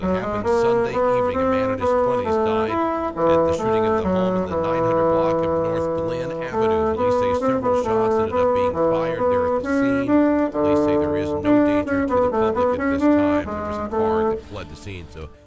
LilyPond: \new Staff \with { instrumentName = "bassoon" } { \time 4/4 \tempo 4 = 134 fis8 gis8 ais4 b4 c'4 | b4 a4 e'4 e4 | a4 fis4 e2~ | e2~ e8 a4 b8~ |
b8 c'8 b8 a4 b4 e8~ | e8 b4 cis'4 d'4 d8~ | d4. d'4 cis'8 b8 a8 | b8 cis'8 d'4 gis4 a4 | }